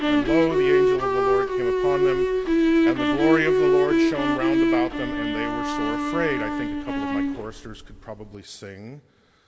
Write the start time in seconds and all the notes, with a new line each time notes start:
0.00 D4
0.26 E4
0.50 F#4
0.99 G4
1.47 F#4
2.46 E4
2.96 D4
3.18 E4
3.41 F#4
3.89 E4
4.16 D4
4.39 E4
4.92 D4
6.85 C#4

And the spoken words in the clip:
And lo, the angel of the Lord came upon them, and the glory of the Lord shone round about them, and they were sore afraid. I think a couple of my choristers could probably sing